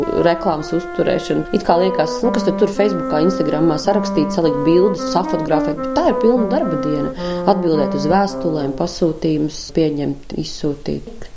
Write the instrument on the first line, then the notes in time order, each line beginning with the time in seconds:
bassoon
0.00 E4
0.58 F4
1.65 B3
2.21 G3
2.73 C4
3.83 G3
4.41 B3
4.96 C4
5.22 D#4
5.48 D4
5.75 C4
6.07 B3
6.34 G3
6.59 C4
7.16 F3
7.71 G3
8.26 C3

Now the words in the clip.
reklāmas uzturēšanu. It kā liekas, nu, kas tur Facebookā, Instagramā sarakstīt, salikt bildes, safotografēt, bet tā ir pilna darba diena. Atbildēt uz vēstulēm, pasūtījumus, pieņemt, izsūtīt.